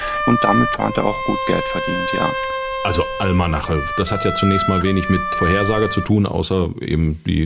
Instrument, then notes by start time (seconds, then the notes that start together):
oboe
0.00 D5
0.78 C5
3.64 D5
4.05 E5
4.84 D5